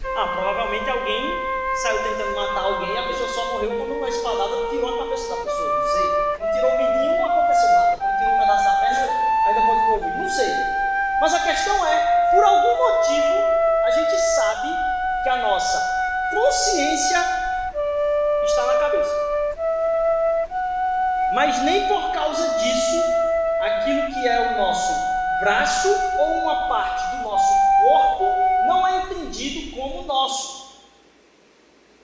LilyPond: \new Staff \with { instrumentName = "flute" } { \time 4/4 \tempo 4 = 66 c''1 | ais'2 d''4 e''4 | f''8. g''4~ g''16 a''4 g''4~ | g''4 f''4 e''2 |
fis''2.~ fis''8 d''8~ | d''4. e''4 fis''4.~ | fis''8 e''2 fis''4.~ | fis''2 g''4 fis''4 | }